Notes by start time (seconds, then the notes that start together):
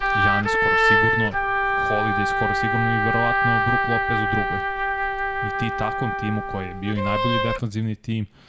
0.00 G4
0.44 A4
1.32 G4
6.96 C5